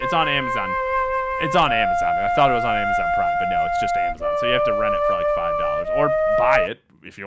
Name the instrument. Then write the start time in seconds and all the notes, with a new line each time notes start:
flute
0.00 C5
1.65 F5
4.19 D5
5.83 D#5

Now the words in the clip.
It's on Amazon. It's on Amazon. I thought it was on Amazon Prime, but no, it's just Amazon. So you have to rent it for like five dollars or buy it if you